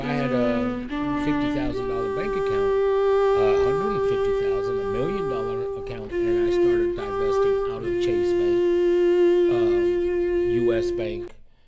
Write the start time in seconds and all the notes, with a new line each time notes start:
0.02 B3
0.90 D4
1.73 G4
6.11 F4
6.97 G4
7.83 F4